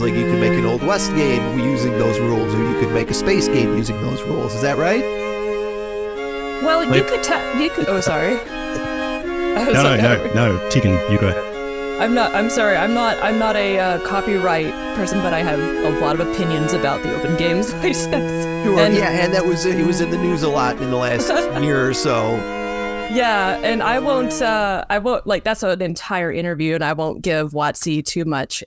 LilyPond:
<<
  \new Staff \with { instrumentName = "violin" } { \time 4/4 \tempo 4 = 78 c''4 dis''4 c''4 ais'4 | gis'4 dis''2. | f''2 fis''4 gis''4 | f''4 dis''2 f''4~ |
f''2 fis''4 gis''4~ | gis''4 fis''2 gis''4~ | gis''2. dis''8 d''8 | dis''8 f''2~ f''8 dis''4 | }
  \new Staff \with { instrumentName = "violin" } { \time 4/4 gis'4 ais'4. gis'8 g'4 | dis'4 c''2. | cis''2. dis''4 | cis''4 c''2 cis''4~ |
cis''2. dis''4 | gis'4 cis''4 b'2~ | b'2. fis'8 f'8 | fis'4 b'4 ais'2 | }
  \new Staff \with { instrumentName = "viola" } { \time 4/4 f'4 dis'2~ dis'8 ais8 | c'4 gis'2.~ | gis'2 ais'4 dis'4 | f'8 fis'8 gis'2.~ |
gis'2 fis'4 dis'4 | e'2 dis'4 e'4~ | e'2 b8 cis'8 dis'4~ | dis'2~ dis'8 d'8 dis'4 | }
  \new Staff \with { instrumentName = "cello" } { \time 4/4 f4 g4 gis4 dis4 | gis,4 gis2. | cis'4 c'4 ais4 c'4 | cis'4 gis2 cis'4~ |
cis'4 b4 ais4 c'4 | cis'8 b8 a4 b4 e4~ | e4. fis8 gis8 a8 b4~ | b8 ais8 gis4 ais4 dis4 | }
>>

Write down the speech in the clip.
Like you could make an Old West game using those rules, or you could make a space game using those rules. Is that right? Well, you could ta- you could. Oh, sorry. I was No, like, no, no. Tegan, you go ahead. I'm not. I'm sorry. I'm not. I'm not a uh, copyright person, but I have a lot of opinions about the open games license. Sure. And- yeah, and that was it was in the news a lot in the last year or so. Yeah, and I won't. Uh, I won't like that's an entire interview, and I won't give WotC too much